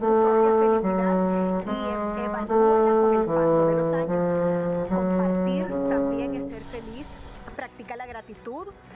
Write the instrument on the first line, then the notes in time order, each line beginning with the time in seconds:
bassoon
0.00 A3
0.81 F#3
1.65 G#3
2.47 A3
3.25 E3
4.06 F3
4.89 F#3
5.66 C#3